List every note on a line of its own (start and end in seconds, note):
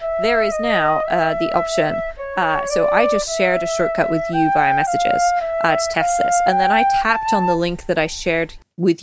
0.00 0.51 E5
0.51 1.04 D#5
1.04 2.13 E5
2.17 2.69 C#5
2.69 3.24 D5
3.26 4.32 E5
4.32 4.86 G5
4.86 5.40 F5
5.40 5.95 E5
5.98 6.50 F5
6.50 7.04 G5
7.06 7.61 A5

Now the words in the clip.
There is now uh, the option. Uh, so I just shared a shortcut with you via messages uh, to test this, and then I tapped on the link that I shared with